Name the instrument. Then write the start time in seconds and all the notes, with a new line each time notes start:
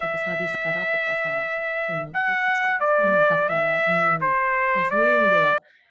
trumpet
0.00 E5
2.13 F#5
2.80 D5
3.49 E5
4.21 C5
4.90 D5